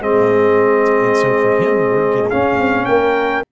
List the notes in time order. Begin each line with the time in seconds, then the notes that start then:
0.00 G#3 C4 G#4 D#5
2.29 C#4 F5
2.57 C4
2.85 A#3 A#4 G5